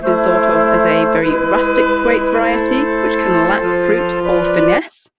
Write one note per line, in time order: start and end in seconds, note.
0.00 1.19 A3
0.00 1.23 A3
0.00 1.21 E4
0.00 1.22 C5
1.19 3.59 E4
1.19 2.41 B4
1.25 2.43 G#3
2.41 3.62 A3
2.41 4.23 A4
2.41 4.21 C5
3.60 4.79 F3
3.60 4.79 F4
4.23 4.79 B4
4.23 4.79 D5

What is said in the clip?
been thought of as a very rustic grape variety, which can lack fruit or finesse.